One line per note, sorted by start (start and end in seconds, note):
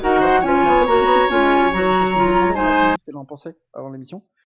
0.00 0.43 D#4
0.00 0.43 F#4
0.00 0.20 A#4
0.00 0.42 F#5
0.20 0.40 C5
0.40 0.64 C#4
0.40 0.86 F4
0.40 2.53 C#5
0.40 0.85 G#5
0.67 0.87 B3
0.86 1.04 A#3
0.86 1.29 F#4
0.86 1.29 A#5
1.04 1.26 B3
1.29 1.71 C#4
1.29 1.71 F4
1.29 1.72 G#5
1.73 2.56 F#3
1.73 2.15 F#4
1.73 2.54 A#5
2.15 2.54 F4
2.54 2.96 G#3
2.54 2.96 D#4
2.54 2.96 C5
2.54 2.96 G#5